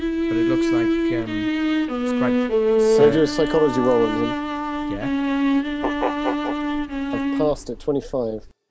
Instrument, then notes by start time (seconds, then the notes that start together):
viola
0.00 E4
1.27 D#4
1.88 B3
2.49 A3
3.11 D4
5.01 C#4
5.63 D4
6.88 C#4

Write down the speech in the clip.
But it looks like um, it's quite. Can I do a psychology roll on him? yeah. I've passed it, 25.